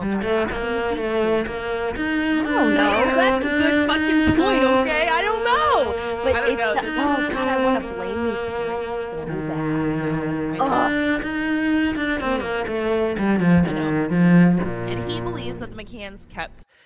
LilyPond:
\new Staff \with { instrumentName = "cello" } { \time 4/4 \tempo 4 = 123 g8 a8 ais4 a4 ais4 | dis'4 d'4 c'4 d'4 | dis'4 c'4 ais2~ | ais2 dis'8 d'8 c'4 |
ais2. dis4~ | dis2 d'4 dis'4~ | dis'8 d'8 c'8 ais8 a4 g8 f8 | dis4 f4 ais,2 | }